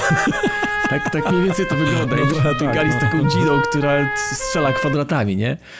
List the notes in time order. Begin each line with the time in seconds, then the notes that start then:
0.00 G4
0.29 G#4
1.17 A#4
1.49 C5
2.06 C#5
2.34 D#5
2.65 G#4
3.22 A#4
3.80 G#4
4.39 C5